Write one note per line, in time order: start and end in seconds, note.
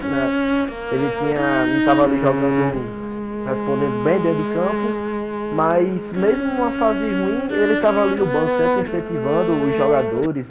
0.01 0.68 C#4
0.68 1.36 A#3
1.36 2.04 D#4
2.05 2.73 C#3
2.73 6.14 G#3
6.15 7.49 C#4
7.49 7.83 D4
7.84 8.17 C#4
8.17 8.85 B3
8.86 10.23 A3